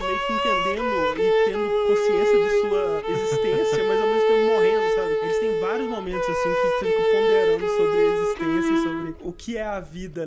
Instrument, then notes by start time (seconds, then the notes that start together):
violin
0.00 C#5
0.77 B4
1.17 A4
1.53 G#4
3.03 A4
6.12 B4
6.83 A4
7.60 G#4
8.39 E4